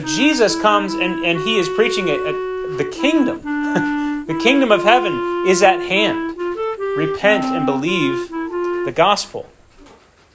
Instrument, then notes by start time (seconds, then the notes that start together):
clarinet
0.00 D#4
0.44 E4
0.65 D#4
0.86 E4
1.31 F#4
2.94 E4
3.43 D4
4.25 E4
4.68 F4
5.91 E4
6.35 F4
6.55 A4
6.77 G4
7.21 C4
7.83 F4
8.29 E4
8.49 F4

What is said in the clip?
Jesus comes and, and he is preaching a, the kingdom. the kingdom of heaven is at hand. Repent and believe the gospel.